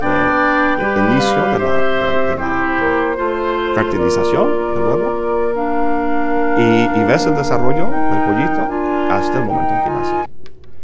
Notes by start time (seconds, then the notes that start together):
0.00 B3 D4 D5 G5
0.78 G3 G4 B4
1.18 F5
1.57 C4 C5 E5
2.36 E4 G4 C5
2.79 A#3
3.15 A3 F4 C5
3.94 A#3 A#4 D5
5.54 D4 F5
7.88 D#4 G5
8.67 D4 F4 G#5
9.48 D#4 G5
9.84 F4 G#5